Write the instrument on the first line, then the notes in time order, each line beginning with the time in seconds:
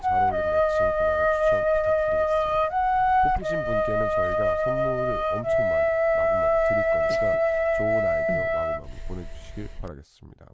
flute
0.00 F#5
0.31 D#5
2.69 F#5
3.41 D#5
5.42 E5